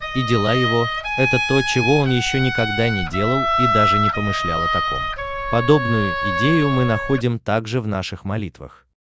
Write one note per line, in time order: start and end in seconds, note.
0.00 1.03 D#5
1.03 2.05 G#5
2.05 3.08 F#5
3.13 4.12 E5
4.12 5.16 D#5
5.16 7.21 C#5